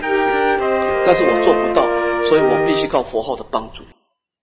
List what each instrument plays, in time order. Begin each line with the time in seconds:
0.00 cello D#4, saxophone G4, violin A#4, trumpet G5
0.31 cello D4
0.58 cello C4, violin C5, trumpet D#5
0.90 cello A#3
1.17 cello A3, saxophone F4
1.75 cello A#3, violin A#4, trumpet D5
2.31 cello D#3, saxophone G4, trumpet D#5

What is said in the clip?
但是我做不到，所以我必须靠佛号的帮助。